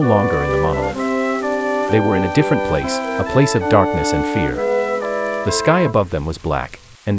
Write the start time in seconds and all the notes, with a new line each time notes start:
0.00 B3 F#4 B4 D5
0.47 G3 G4
0.72 D4 E5
0.82 F5
0.93 C4 G4 E5
1.40 D4 D5
1.88 B3 G5
2.34 G3 B4
2.81 C4 E4 C5
3.04 A#4
3.25 C#4 A4 A5
3.59 D4 F#5
4.54 G#3 B3 B4 E5
5.00 E4 D5
5.47 A3 A4 C5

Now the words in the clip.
longer in the monolith. They were in a different place, a place of darkness and fear. The sky above them was black, and